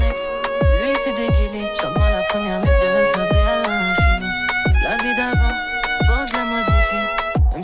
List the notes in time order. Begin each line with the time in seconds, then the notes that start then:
0.00 C#5
1.59 D#5
2.65 C#5
3.16 D#5
3.67 F5
4.20 F#5
4.74 G#5
5.27 F#5
6.31 E5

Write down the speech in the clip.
ex, lui il fait déguiler. Chante-moi la première lettre de l'alphabet à l'infini. La vie d'avant, faut que je la modifie. Même